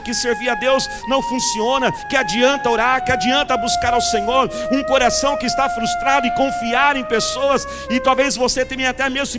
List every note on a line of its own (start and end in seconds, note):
0.00 0.98 G#5
1.00 1.96 A#5
1.96 2.95 G#5
2.96 3.45 F#5
3.46 4.43 F5
4.43 5.42 D#5
5.42 6.89 F5
6.89 7.37 D#5
7.37 7.86 C#5
7.86 8.35 C5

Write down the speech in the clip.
que servir a Deus não funciona, que adianta orar, que adianta buscar ao Senhor, um coração que está frustrado e confiar em pessoas, e talvez você tenha até mesmo se